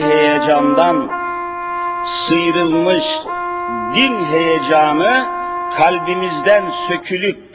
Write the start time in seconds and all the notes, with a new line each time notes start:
0.00 D4
0.53 C4
1.10 F4
2.70 D#4
3.27 F4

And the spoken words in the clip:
heyecandan sıyrılmış, din heyecanı kalbimizden sökülüp